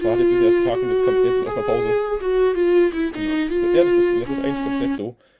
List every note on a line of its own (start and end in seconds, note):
0.00 0.71 F4
0.71 1.45 F#4
1.46 2.20 G#4
2.21 2.54 F#4
2.54 2.91 F4
2.93 3.11 E4
3.14 3.49 D#4
3.49 4.23 F4
4.26 4.98 C#4